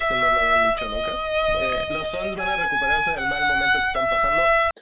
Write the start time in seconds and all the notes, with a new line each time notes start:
0.00 E5
0.77 D#5
2.38 G#5
3.17 F#5
3.95 E5